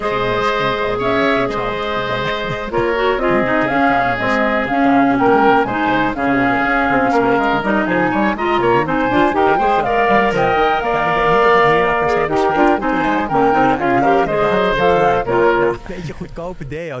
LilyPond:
<<
  \new Staff \with { instrumentName = "flute" } { \time 4/4 \tempo 4 = 122 dis''2 e''4 dis''4~ | dis''4. cis''4 dis''4 f''8~ | f''8 dis''4 f''4 g''4 gis''8~ | gis''8 f''2. dis''8 |
gis''4 ais''4 gis''4 g''4 | f''4 g''4 f''2~ | f''4 g''4 gis''4 g''4 | f''4 dis''4 f''4 cis''4 | }
  \new Staff \with { instrumentName = "oboe" } { \time 4/4 c''2 cis''4 c''4~ | c''4. ais'4 gis'4.~ | gis'2~ gis'8 ais'4 c''8~ | c''8 gis'2 ais'4. |
gis'8 cis''8 dis''8 cis''8 c''4 ais'8 c''8 | d''4 dis''4 d''2~ | d''4 ais'4 c''4 ais'4 | gis'8 ais'8 c''2 ais'4 | }
  \new Staff \with { instrumentName = "clarinet" } { \time 4/4 gis'1~ | gis'4. f'8 fis'8 f'8 dis'8 cis'8~ | cis'8 gis4 cis'2 dis'8~ | dis'8 cis'2. dis'8~ |
dis'4 f'4 dis'8 f'8 g'8 gis'8 | ais'1~ | ais'8 gis'8 g'8 f'8 dis'4 cis'8 dis'8 | f'8 g'8 gis'4 a'4 f'4 | }
  \new Staff \with { instrumentName = "bassoon" } { \time 4/4 gis2 cis'4 gis4~ | gis4. ais4 c'4 cis'8~ | cis'8 c'4 cis'4 ais4 gis8~ | gis8 cis4 cis'8 c'8 ais8 gis8 g8 |
f8 g8 gis8 ais8 c'8 d'8 dis'8 gis8~ | gis8 g8 f8 dis8 ais2~ | ais4 dis'8 d'8 c'8 gis8 ais8 c'8 | cis'4 gis8 fis8 f4 ais4 | }
>>